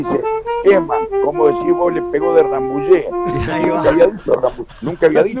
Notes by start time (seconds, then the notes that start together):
0.01 F4
0.20 A4
0.44 A#4
0.67 E4
0.88 A4
1.08 G4
1.29 F4
2.16 G4
3.07 F4
3.46 D#4